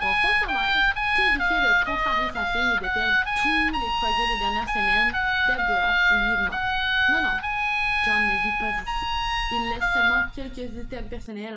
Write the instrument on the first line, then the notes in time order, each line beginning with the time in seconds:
oboe
0.00 G#5
0.48 G5
0.95 G#5
1.39 F5
1.85 D#5
2.34 F5
2.82 F#5
3.25 G#5
3.73 A#5
4.67 G#5
5.12 F#5
5.57 F5
6.51 F#5
7.42 G#5
8.86 A#5
9.80 F5